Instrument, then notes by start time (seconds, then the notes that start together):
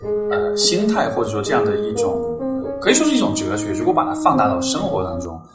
tuba
0.02 G#3
0.94 C#4
1.44 G#3
1.95 A#3
2.38 C4
2.64 C#4
2.86 D#4
4.31 C4
4.81 C#4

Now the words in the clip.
呃心态，或者说这样的一种可以说是一种哲学，如果把它放大到生活当中，